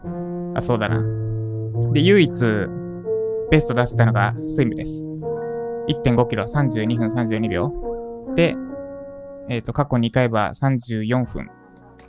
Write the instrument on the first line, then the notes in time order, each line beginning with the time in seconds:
tuba
0.03 F3
0.86 A2
1.73 A#2
2.18 F3
3.04 A3
3.47 A#3
3.92 A#2
4.34 D#3
5.22 A#3
6.53 D#4
6.97 E4
7.40 F4
7.82 A#3
8.25 C4
8.68 C#4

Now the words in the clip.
あ、そうだな。で、唯一、ベスト出せたのがスイムです。1.5キロ32分32秒。で、えっ、と、過去2回は34分。